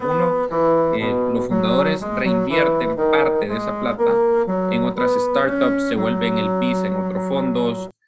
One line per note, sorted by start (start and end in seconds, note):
0.00 0.48 B3
0.50 0.98 E3
0.98 1.48 B2
1.49 1.99 F#3
2.00 2.24 G#3
2.24 2.48 F#3
2.49 2.95 E3
2.95 3.45 D#3
3.47 3.97 G#3
3.97 4.46 A#3
4.46 4.95 F#3
4.95 5.44 B3
5.45 5.95 C#4
5.96 7.91 F#3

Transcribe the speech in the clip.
Uno, eh, los fundadores reinvierten parte de esa plata en otras startups, se vuelven el PIS en otros fondos,